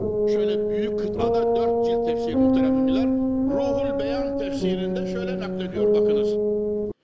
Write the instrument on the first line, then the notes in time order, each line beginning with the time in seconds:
tuba
0.00 G#3
1.17 A#3
2.33 C4
3.46 C#4
4.59 F#3
5.74 G#3